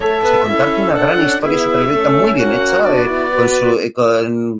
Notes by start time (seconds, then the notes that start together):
0.00 A3 A4 C#5 E5
0.21 B3 B4
0.48 C#4 E4 A4
0.91 D4 F#5
1.18 C#4
1.41 B3 E4 G#4 E5
1.89 A3 C#4 A4
2.36 A#3 F#4 F#5
2.82 B3 D4 D5
3.06 E4
3.31 F#4 B4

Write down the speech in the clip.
pues de contarte una gran historia superheroica muy bien hecha, eh, con, su, eh, con,